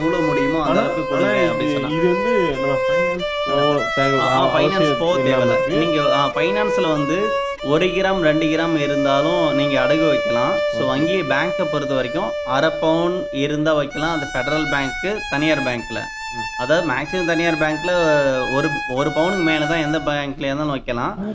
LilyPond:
\new Staff \with { instrumentName = "violin" } { \time 4/4 \tempo 4 = 95 b'4 c''2 b'4 | c''4 d''4 e''4 d''4 | c''4 d''4 b'4 cis''4 | d''1~ |
d''1~ | d''2 fis''2 | gis''4 a''2 gis''4 | a''4 gis''4 fis''2 | }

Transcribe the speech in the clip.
எவ்வளோ முடியுமோ அந்த அளவுக்கு கொடுங்க அப்படின்னு சொன்னா. இது வந்து நம்ம ஃபைனான்ஸ் ஃபைனான்ஸ் போக தேவையில்ல. நீங்கள் ஃபைனான்ஸில் வந்து ஒரு கிராம் ரெண்டு கிராம் இருந்தாலும் நீங்கள் அடகு வைக்கலாம். ஸோ வங்கி பேங்க்கை பொறுத்த வரைக்கும் அரை பவுன் இருந்தால் வைக்கலாம். அது ஃபெடரல் பேங்க்கு தனியார் பேங்க்கில். அதாவது மேக்ஸிமம் தனியார் பேங்க்கில் ஒரு ஒரு பவுனுக்கு மேலே தான் எந்த பேங்க்ல இருந்தாலும் வைக்கலாம்.